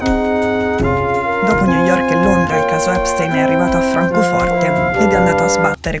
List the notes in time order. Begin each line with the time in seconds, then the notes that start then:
0.00 C4 D#4 G#4 F#5
0.79 C#4 F4 F5
1.25 A#4
1.64 C4 C5 G#5
2.48 A#3 C#5 G5
3.28 C4 E4 C5
4.09 F3 F4 F5
4.52 E4
4.92 G3 D4 B4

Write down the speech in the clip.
Dopo New York e Londra il caso Epstein è arrivato a Francoforte ed è andato a sbattere